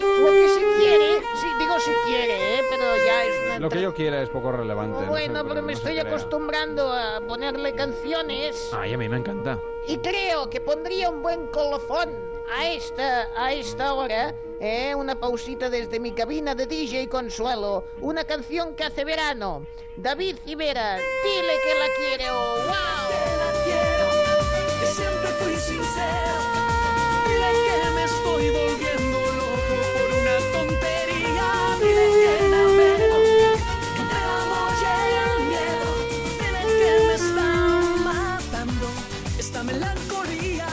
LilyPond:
\new Staff \with { instrumentName = "violin" } { \time 4/4 \tempo 4 = 50 g'8 gis'8 ais'4 c''4 ais'4~ | ais'1~ | ais'1~ | ais'1~ |
ais'4. c''4 d''4.~ | d''4. ais'2~ ais'8 | c''2 ais'8 gis'8 g'8 a'8 | ais'2~ ais'8 a'8 f'4 | }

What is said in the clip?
lo que si quiere, sí, digo si quiere, ¿eh? pero ya es una... Lo que yo quiera es poco relevante. no Bueno, se- pero me no estoy crea. acostumbrando a ponerle canciones Ay, a mí me encanta. y creo que pondría un buen colofón a esta, a esta hora, ¿eh? una pausita desde mi cabina de DJ Consuelo, una canción que hace verano. David Civera, dile que la quiere, oh, wow. que la quiero, que siempre fui sincero. Dile que me estoy volviendo loco por una tontería. Dile que navego entre el amor y el miedo. Dile que me está matando esta melancolía.